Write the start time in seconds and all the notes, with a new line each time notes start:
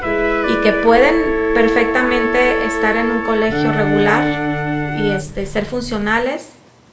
0.00 G#3 E4 B4 E5
0.43 D5
0.88 A3 A4 C#5
3.48 D3 D4 F#5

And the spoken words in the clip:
y que pueden perfectamente estar en un colegio regular y este, ser funcionales